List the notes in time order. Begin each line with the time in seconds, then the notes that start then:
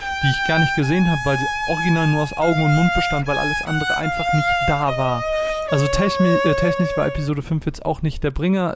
0.00 G5
0.81 G#5
2.41 F5
3.25 G#5
3.66 F#5
4.02 F5
4.86 D#5
5.68 C#5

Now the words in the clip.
die ich gar nicht gesehen habe, weil sie original nur aus Augen und Mund bestand, weil alles andere einfach nicht da war. Also technisch, äh, technisch war Episode 5 jetzt auch nicht der Bringer.